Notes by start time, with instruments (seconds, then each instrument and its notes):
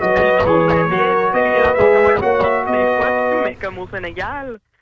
0.00 tuba F#3, trombone F#4, horn B4, trumpet D#5
0.45 tuba E3, trombone G#4, trumpet C#5
0.90 tuba F#3, trombone F#4, horn A#4
1.32 tuba B3, horn B4, trumpet D#5
1.54 tuba A#3
1.74 tuba G#3, trombone G#4, trumpet E5
2.19 tuba A#3, trombone F#4, horn C#5, trumpet F#5
2.43 trumpet E5
2.66 tuba B3, horn B4, trumpet D#5